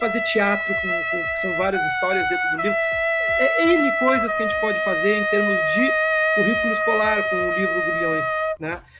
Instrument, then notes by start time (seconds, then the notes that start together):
trumpet
0.00 E5
1.72 F#5
2.57 E5
4.27 D#5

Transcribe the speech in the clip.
fazer teatro, com, com, porque são várias histórias dentro do livro. É N coisas que a gente pode fazer em termos de currículo escolar com o livro Grilhões. Né?